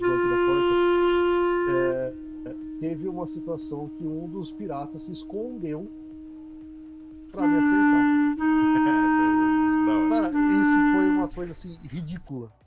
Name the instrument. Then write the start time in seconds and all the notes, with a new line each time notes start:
clarinet
0.00 F4
1.93 D#4
7.38 D4
8.36 D#4
10.30 D4